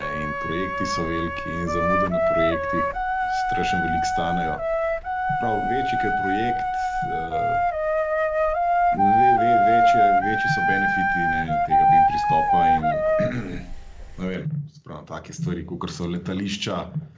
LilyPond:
\new Staff \with { instrumentName = "flute" } { \time 4/4 \tempo 4 = 144 cis''1 | d''4 e''4 cis''4 fis''4~ | fis''2. e''4 | fis''1~ |
fis''4. f''4 dis''4.~ | dis''8 f''4 g''4 f''4.~ | f''8 g''2. f''8 | g''4 gis''4 g''8. f''16 dis''4 | }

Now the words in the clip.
In projekti so veliki, in zamude na projektih strašno veliko stanejo. Prav, večji je projekt, uh, ve, ve, večje, večji so benefiti ne, tega BIM pristopa. In, vem, spravo, take stvari, kot so letališča,